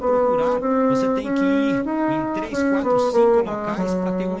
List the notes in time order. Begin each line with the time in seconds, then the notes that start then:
0.00 B3
0.60 C4
1.23 C#4
1.85 D#4
2.51 C#4
2.82 B3
3.12 A#3
3.45 G#3
3.76 F#3